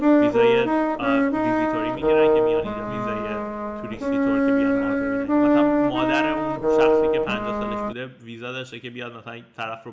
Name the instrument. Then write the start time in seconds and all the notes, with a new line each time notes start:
bassoon
0.00 D4
0.32 A#3
0.64 D#4
1.00 C#4
1.31 D#4
2.00 D#3
2.63 G#3
4.00 C#4
5.27 D4
5.93 D#4
6.61 D#3
7.26 G#3